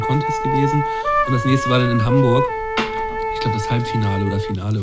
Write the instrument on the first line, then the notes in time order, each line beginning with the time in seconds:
flute
0.00 A4
1.03 D5
1.24 C#5
2.07 B4
2.47 A4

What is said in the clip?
Contest gewesen. Und das nächste war dann in Hamburg. Ich glaube, das Halbfinale oder Finale